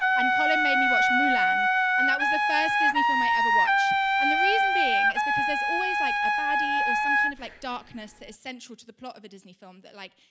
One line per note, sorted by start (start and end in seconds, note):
0.00 2.19 F#5
2.19 2.92 G#5
2.94 3.67 A#5
3.67 5.13 G5
5.14 7.34 G#5